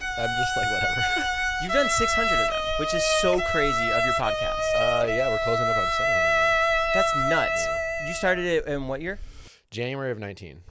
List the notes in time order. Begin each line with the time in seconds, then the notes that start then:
0.00 F#5
1.69 E5
2.50 D#5
3.38 E5
4.23 D#5
5.07 E5